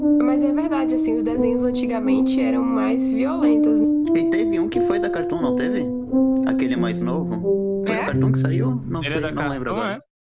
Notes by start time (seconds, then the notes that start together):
0.00 D4
0.65 D#4
1.36 B3
2.03 C4
3.38 D4
4.04 E4
4.74 F4
5.40 B3
6.10 C4
6.75 F3
7.42 G3
8.12 C3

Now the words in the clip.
Mas é verdade, assim, os desenhos antigamente eram mais violentos. né? E teve um que foi da Cartoon, não teve? Aquele mais novo? Foi É? da Cartoon que saiu? Não Ele é sei, da não lembro Cartoon, agora.